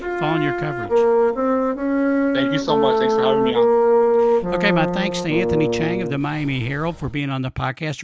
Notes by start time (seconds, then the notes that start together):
0.00 F4
0.89 A#3
1.34 C4
1.75 C#4
2.66 A3
3.53 A#3
4.41 F3
5.27 A#2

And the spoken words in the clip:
following your coverage. Thank you so much. Thanks for having me on. Okay, my thanks to Anthony Chiang of the Miami Herald for being on the podcast.